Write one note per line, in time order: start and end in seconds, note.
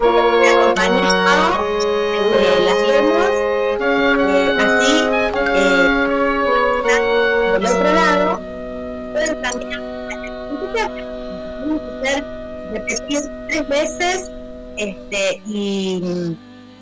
0.00 0.74 A#3
0.00 0.78 F4
0.00 0.37 A#4
0.00 0.75 C#5
0.37 0.75 C5
0.74 1.50 F#3
0.74 1.54 A#4
0.74 2.27 C#5
0.74 1.51 F#5
1.51 3.78 G#3
1.51 6.84 G#4
1.51 3.79 D#5
2.30 3.78 C5
3.78 4.53 C#4
3.78 4.54 C#5
3.78 4.17 F5
4.17 5.11 F#5
4.53 5.29 C4
4.53 5.31 D#5
5.11 5.30 G#5
5.31 6.44 C#4
5.31 7.59 C#5
5.31 6.09 F5
6.09 6.83 C#5
6.44 6.82 B3
6.82 7.58 A#3
6.82 15.19 F#4
6.82 7.59 F#5
7.60 8.35 F#3
7.60 8.38 A#4
7.60 8.34 E5
8.34 15.19 B3
8.34 15.19 B4
8.34 15.18 D#5